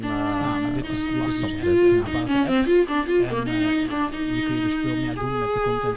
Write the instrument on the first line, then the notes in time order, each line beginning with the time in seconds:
viola
0.03 D4
0.83 D#4
1.62 F4
2.06 D#4
2.26 C#4
2.47 C4
2.66 F4
2.87 D4
3.07 F4
3.30 A#3
3.46 D#4
3.90 D4
4.12 D#4
5.16 G#4